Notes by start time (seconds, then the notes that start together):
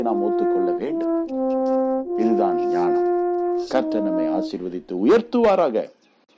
0.00 F4
0.86 E4
1.27 C4
2.05 F4
3.70 D#4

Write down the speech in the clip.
நாம் ஒத்துக்கொள்ள வேண்டும். இதுதான் ஞானம். கர்த்தர் நம்மை ஆசீர்வதித்து உயர்த்துவாராக.